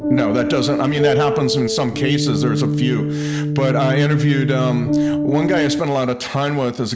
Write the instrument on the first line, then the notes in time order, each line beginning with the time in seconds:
tuba
0.00 D4
0.95 A3
1.93 D3
4.86 D4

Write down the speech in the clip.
No, that doesn't. I mean, that happens in some cases. There's a few, but I interviewed um, one guy I spent a lot of time with is a